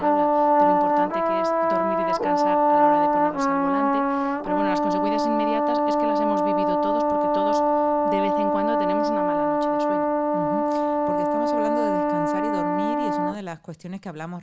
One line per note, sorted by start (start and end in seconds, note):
0.00 1.09 D4
1.09 2.20 E4
2.22 3.33 D4
3.33 4.44 C#4
4.46 13.35 D4